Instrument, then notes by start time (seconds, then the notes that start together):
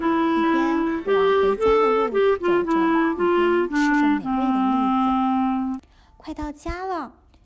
clarinet
0.00 E4
1.04 G4
1.57 A4
2.11 G4
2.40 F4
2.63 E4
3.15 F4
3.68 D4
4.21 C4